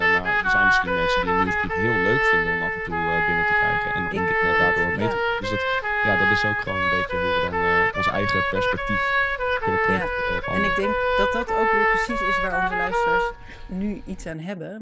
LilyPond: \new Staff \with { instrumentName = "oboe" } { \time 4/4 \tempo 4 = 144 a'8 gis'8 fis'4 b'4 a'8 gis'8 | a'2. gis'4~ | gis'2 a'2 | ais'4 c''4 gis'2 |
cis''4 b'4 a'4 d''8 cis''8~ | cis''8 b'8 cis''4. b'8 a'4 | b'4 cis''4 b'4. a'8~ | a'4 cis''4 fis'8 gis'8 ais'4 | }